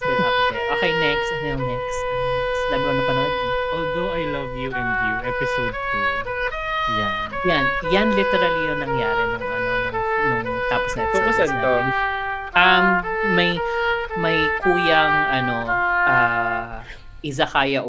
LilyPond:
\new Staff \with { instrumentName = "oboe" } { \time 4/4 \tempo 4 = 115 b'4 ais'2 b'4~ | b'1~ | b'4 fis'4 b'4 cis''4 | b'8 dis''4. cis''4 b'4~ |
b'4 ais'4 b'4 a'4 | b'4 a'4 g'2 | f'4 a'4 ais'4 a'4 | g'2 f'2 | }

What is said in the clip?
still up there. Okay, next. Ano yung next? Ano next? Dami ko napanood eh. Although I Love You and You, episode 2. Yan. Yan, yan literally yung nangyari nung ano nung nung tapos na episode. Tungkol saan to? Um may may kuyang ano ah izakaya